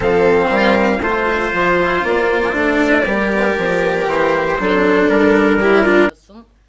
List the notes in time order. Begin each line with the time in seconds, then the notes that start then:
0.00 F3 C4 A4 F5
0.49 G3 A#4
1.00 A3 F4 C5
1.53 F3
2.03 A#3 D5
2.52 A3 D4
3.05 G3 G4 A#4
3.57 F3
4.07 E3 C5
4.58 F#3 D4 A4
5.08 G3 A#4
5.60 E4 G4
5.83 D4 F4